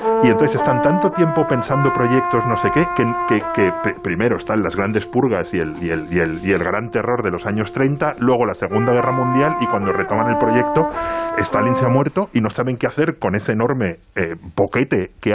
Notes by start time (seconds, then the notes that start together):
0.00 A3
0.58 D4
1.12 E4
1.71 F4
3.39 E4
3.94 F4
8.70 G4
8.96 F4
9.82 G4
10.09 D4
10.94 E4
11.50 C4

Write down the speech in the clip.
Y entonces están tanto tiempo pensando proyectos, no sé qué, que, que- que pr- primero están las grandes purgas y el, y, el, y, el, y el gran terror de los años 30, luego la Segunda Guerra Mundial, y cuando retoman el proyecto, Stalin se ha muerto y no saben qué hacer con ese enorme eh, boquete que